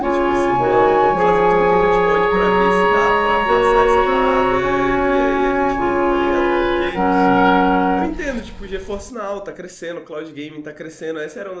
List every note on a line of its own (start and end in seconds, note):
0.00 0.57 C#3
0.00 0.58 F4
0.00 6.33 C#5
0.00 2.29 G#5
0.57 1.13 D#3
0.57 1.16 F#4
1.13 2.28 F3
1.13 3.44 G#4
2.29 2.89 F#3
2.29 4.60 A#5
2.90 3.46 G#3
3.44 4.04 A#3
3.44 5.75 F#4
4.04 4.62 C4
4.62 5.75 C#4
4.62 6.93 G#5
5.75 6.90 C#3
5.75 6.93 F4
6.33 6.91 B4
6.93 8.10 F#3
6.93 8.10 C#4
6.93 8.09 A#4
6.93 8.08 F#5